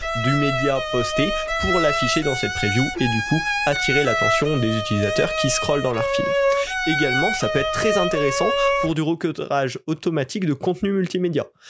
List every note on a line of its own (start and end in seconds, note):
0.01 0.74 E5
0.74 1.47 D#5
1.47 2.22 E5
2.22 2.96 F#5
2.98 3.71 G#5
3.71 4.05 F#5
4.05 4.42 E5
4.44 5.93 D#5
5.93 6.66 C#5
6.66 7.40 F#5
7.40 8.14 D#5
8.14 8.88 C#5